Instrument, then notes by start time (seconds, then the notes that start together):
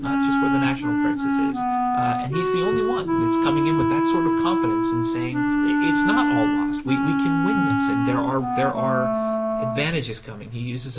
clarinet
0.00 C#4
0.78 D4
1.15 C#4
1.51 B3
2.30 F#4
3.03 E4
5.30 D4
6.84 C#4
8.37 B3
8.72 A3